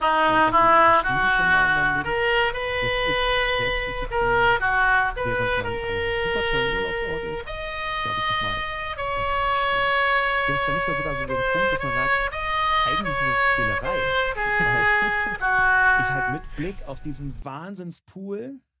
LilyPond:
\new Staff \with { instrumentName = "oboe" } { \time 4/4 \tempo 4 = 117 dis'4 e'4 fis'2 | ais'4 b'2. | ais'4 fis'4 b'4 ais'4~ | ais'2~ ais'8 dis''4.~ |
dis''4. cis''2~ cis''8~ | cis''2 c''4 cis''4 | dis''4. cis''4. c''4 | gis'2 fis'2 | }